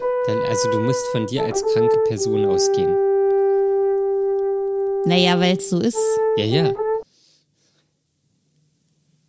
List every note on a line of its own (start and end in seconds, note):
0.00 1.34 B4
1.37 1.50 A4
1.51 1.62 G4
1.62 2.16 A4
2.16 5.93 G4
5.93 6.47 A4
6.50 6.75 G4
6.75 7.02 A4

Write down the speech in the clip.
Dann, also du musst von dir als kranke Person ausgehen. Naja, weil es so ist. Ja, ja.